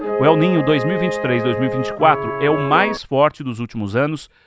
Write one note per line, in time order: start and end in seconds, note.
0.00 1.98 G#3
0.00 1.97 G#4
0.00 2.01 C5
0.00 2.00 D#5
1.98 2.47 C#3
1.98 2.72 E4
1.98 2.97 G#4
1.98 2.97 C#5
2.49 2.71 C#4
2.71 2.96 B3
2.71 2.97 D#4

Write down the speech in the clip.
O El Ninho 2023-2024 é o mais forte dos últimos anos,